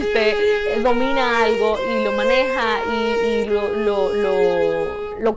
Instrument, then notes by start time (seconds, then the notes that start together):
violin
0.00 G#4
0.86 A#4
1.74 C5
2.60 A#4
3.47 G#4